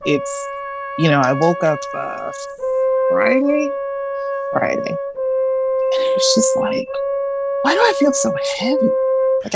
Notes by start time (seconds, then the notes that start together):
0.01 C#5
2.58 C5
3.43 C#5
5.15 C5
6.86 C#5
8.58 C5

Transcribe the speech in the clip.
it's you know, I woke up uh, Friday, Friday, and it was just like, why do I feel so heavy? Like